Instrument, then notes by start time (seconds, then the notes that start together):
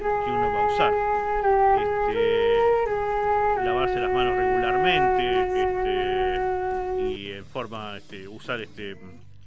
flute
0.00 G#4
1.42 G4
1.76 G#4
2.14 A#4
2.86 G#4
3.56 F#4